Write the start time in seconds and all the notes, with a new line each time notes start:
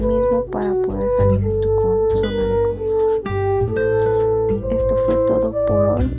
0.00 B4
0.47 F#4
0.92 B4
1.42 A4
2.30 A#4
2.77 A4
3.22 G4
3.68 A4
4.61 C5
5.52 D5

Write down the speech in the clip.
mismo para poder salir de tu zona de confort esto fue todo por hoy.